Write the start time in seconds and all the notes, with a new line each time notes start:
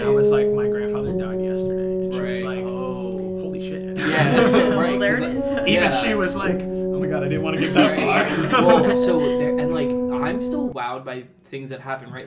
0.00 G#3
1.07 F#3
4.29 B3
5.34 C#4
6.45 F#3
8.58 B3